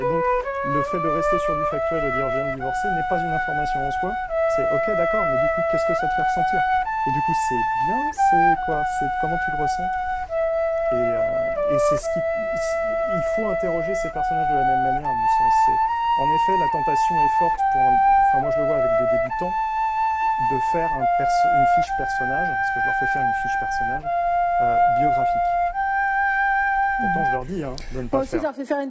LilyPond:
\new Staff \with { instrumentName = "flute" } { \time 4/4 \tempo 4 = 70 b'8 cis''8 d''4 e''4 fis''4~ | fis''4 e''2 fis''4 | a''4. g''8 fis''2 | e''4. d''8 e''2~ |
e''8 fis''4 a''4 ais''4 a''8~ | a''8 g''4 e''4 a''4.~ | a''8 f''4 g''2~ g''8 | f''2 g''2 | }